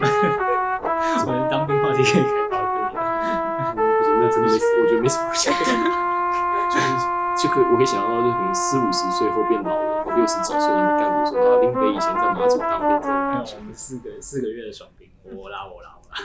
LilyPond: \new Staff \with { instrumentName = "trombone" } { \time 4/4 \tempo 4 = 143 gis'4 fis'4 e'4 dis'4 | gis'2 fis'4 e'4~ | e'4 a'2 ais'4 | e'4 f'2.~ |
f'1~ | f'2. dis'4 | e'4 d'2 b4 | c'8 e'8 f'8 b8 e'8 d'8 cis'4 | }